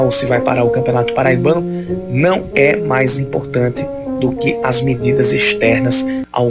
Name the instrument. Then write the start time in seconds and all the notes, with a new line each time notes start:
tuba
0.00 C#4
0.33 C4
0.63 A#3
1.23 F3
1.88 F#3
2.51 G#3
3.11 C#3
3.75 C#4
4.05 C4
4.36 A#3
4.99 G#3
5.63 C4